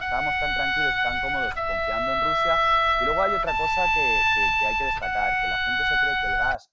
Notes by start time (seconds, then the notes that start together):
0.00 F#5
1.55 E5
3.46 A5
5.02 F#5